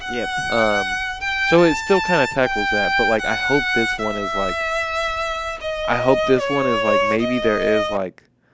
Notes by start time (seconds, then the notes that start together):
0.00 F#5
1.20 G5
1.57 A5
2.43 G5
3.18 F#5
3.98 E5
5.61 D#5
6.38 C#5
7.19 D#5